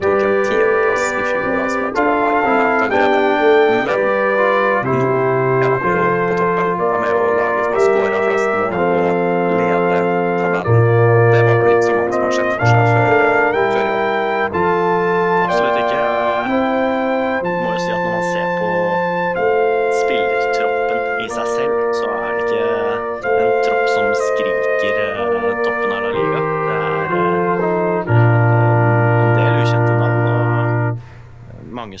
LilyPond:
<<
  \new Staff \with { instrumentName = "trumpet" } { \time 4/4 \tempo 4 = 62 d''2 f''4 g''4 | d''4 c''2 d''4 | e''4 f''2 d''4~ | d''8 dis''8 f''4 g''4 a''4 |
g''2 a''2 | f''2 d''2 | f''4 dis''4 d''4 c''4~ | c''4 ais'2. | }
  \new Staff \with { instrumentName = "horn" } { \time 4/4 b'2 a'4 g'8 a'8 | b'4 g'4 a'4 ais'4~ | ais'4 a'2 f'4~ | f'4 ais'2 a'4 |
d''4 c''2.~ | c''2 ais'2 | c''2 ais'2 | a'4 f'2. | }
  \new Staff \with { instrumentName = "trombone" } { \time 4/4 g'2 f'8 e'8 d'4 | g'8 f'8 e'4 f'2 | g'4 c'2 ais4~ | ais8 c'8 d'4 e'4 f'4~ |
f'4 e'4 f'2~ | f'1~ | f'2. g'4 | f'8 dis'8 d'2. | }
  \new Staff \with { instrumentName = "tuba" } { \time 4/4 g8 a8 b8 c'8 d'8 c'8 b8 a8 | g4 c4 f4 ais4 | g4 f2 ais,4 | ais4 ais,8 a8 g4 f4 |
ais4 c'4 f2 | a2 ais2 | a2 ais4 dis4 | f4 ais,2. | }
>>